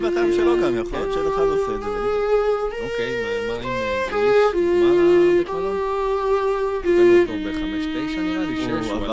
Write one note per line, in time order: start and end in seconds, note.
0.00 0.91 F4
0.93 1.81 G4
1.81 2.71 G#4
2.71 3.62 A#4
3.63 4.09 C5
4.10 4.53 G#4
4.53 5.44 F4
5.47 6.83 G4
6.84 7.26 F4
7.26 9.07 D#4